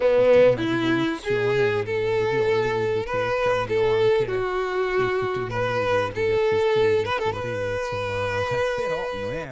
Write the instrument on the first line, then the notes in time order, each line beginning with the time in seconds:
violin
0.00 B3
0.57 E4
1.24 G#4
1.85 A4
3.06 B4
3.68 A4
4.27 F#4
5.49 B4
6.15 A4
7.05 B4
7.18 A4
7.32 B4